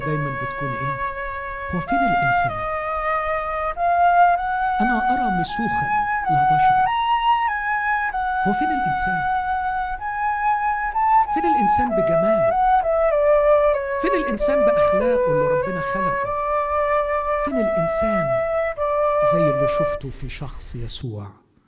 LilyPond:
\new Staff \with { instrumentName = "flute" } { \time 4/4 \tempo 4 = 96 cis''2. f''4 | dis''2 f''4 fis''4~ | fis''8. gis''4~ gis''16 fis''4 ais''4 | gis''4 fis''2. |
gis''4. a''8 gis''4 e''4 | fis''8 e''8 d''4 cis''4 d''4 | b'4 cis''4 d''2 | e''2 d''2 | }